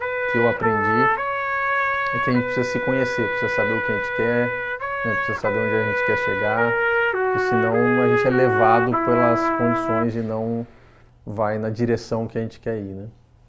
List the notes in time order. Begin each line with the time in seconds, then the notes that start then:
0.00 B4
0.61 A4
1.17 C#5
2.34 B4
4.80 C#5
5.43 B4
6.57 A#4
7.14 F#4
7.72 G#4
8.30 F#4
8.92 E4